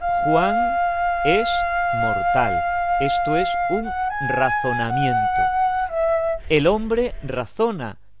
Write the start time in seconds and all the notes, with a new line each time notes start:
0.00 F5
3.83 F#5
4.09 G#5
4.87 F#5
5.88 E5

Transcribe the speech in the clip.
Juan es mortal. Esto es un razonamiento. El hombre razona,